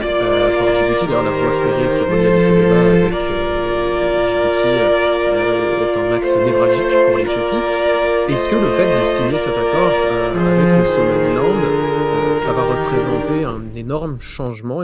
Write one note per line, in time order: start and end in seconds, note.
0.00 1.05 A#3
0.00 1.03 F4
0.00 0.52 D5
0.00 1.08 D5
0.55 2.10 A#4
1.05 2.06 D#3
1.05 2.08 G4
1.05 3.11 C5
2.06 3.10 F3
2.06 12.42 F4
2.06 3.12 A4
3.11 6.21 A#3
3.11 6.23 A#4
3.11 6.21 D5
6.21 7.25 A3
6.21 7.25 C5
6.21 7.24 C5
7.24 8.29 A#3
7.24 8.28 A#4
7.24 8.28 D5
8.28 9.31 A3
8.28 9.32 C5
8.28 9.31 D#5
9.31 10.33 A#3
9.31 10.34 A#4
9.31 10.35 D5
10.33 10.85 F3
10.33 12.41 G#4
10.33 11.39 C5
10.86 11.37 D#3
11.39 12.43 D3
11.39 13.45 A#4
12.42 13.47 D#3
12.42 12.93 D#4
12.42 13.46 G4
12.93 13.45 D4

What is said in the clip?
par Djibouti. D'ailleurs, la voie ferrée qui relie Addis Abeba avec euh, le, Djibouti euh, euh, est un axe névralgique pour l'Éthiopie. Est-ce que le fait de signer cet accord avec le Somaliland, ça va représenter un énorme changement?